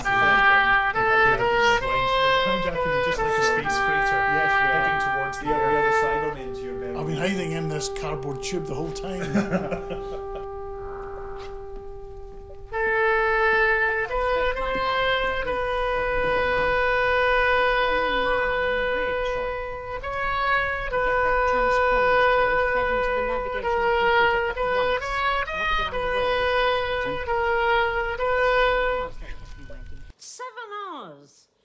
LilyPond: \new Staff \with { instrumentName = "oboe" } { \time 4/4 \tempo 4 = 66 g'4 a'8 ais'8 c''4 b'8 a'8 | g'2 a'4 g'4~ | g'1~ | g'2 a'4. b'8 |
c''4 b'2.~ | b'2 cis''4 b'4~ | b'2 ais'4 b'8 cis''8 | dis''8 b'4. ais'4 b'4 | }